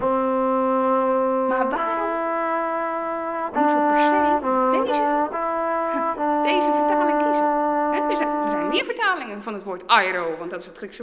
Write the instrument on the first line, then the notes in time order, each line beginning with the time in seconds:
trombone
0.00 C4
1.76 E4
3.54 D4
4.42 C4
4.86 D4
5.32 E4
6.16 D4